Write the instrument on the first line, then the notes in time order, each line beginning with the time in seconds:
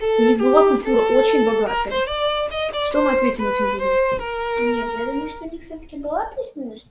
violin
0.00 A4
0.39 G4
0.84 A4
1.66 A#4
1.90 C5
2.07 D5
2.50 D#5
2.73 D5
2.93 C5
3.38 B4
3.78 C5
4.18 A#4